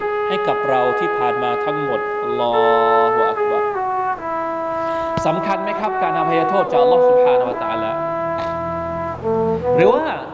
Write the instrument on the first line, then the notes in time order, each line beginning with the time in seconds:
trombone
0.00 G#4
2.52 A4
3.35 G#4
3.75 F#4
4.17 E4
5.84 F#4
6.67 B3
7.51 E4
9.19 A3
9.59 B3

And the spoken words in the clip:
ให้กับเราที่ผ่านมาทั้งหมดอัลลอฮฺอักบัร สำคัญไหมครับ การอภัยโทษจากอัลลอฮฺ سبحانه และ تعالى หรือว่า